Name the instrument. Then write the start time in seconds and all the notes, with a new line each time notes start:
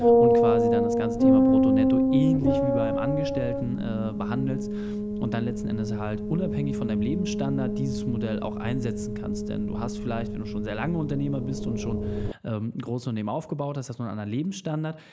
tuba
0.00 A#3
1.19 C4
2.44 C#4
3.61 G#3